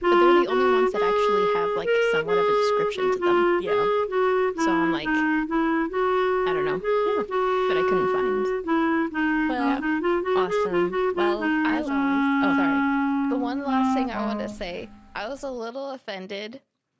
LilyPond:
\new Staff \with { instrumentName = "clarinet" } { \time 4/4 \tempo 4 = 132 f'4 fis'4 gis'2 | ais'4 gis'4. fis'8 f'4 | gis'4 fis'4 e'4 dis'4 | e'4 fis'2 gis'4 |
fis'2. e'4 | dis'4 cis'8 dis'8 f'8 fis'8 gis'8 f'8 | fis'8 f'8 dis'4 cis'2~ | cis'2 c'4 gis4 | }